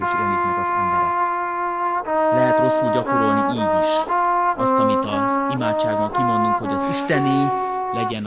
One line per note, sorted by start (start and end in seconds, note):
0.00 2.04 F4
2.05 3.05 D#4
3.05 3.55 C#4
3.55 4.06 D#4
4.08 4.56 F4
4.56 5.07 C4
5.10 5.59 C#4
5.59 6.10 D#4
6.12 6.61 F4
6.61 7.12 C#4
7.12 8.13 F#4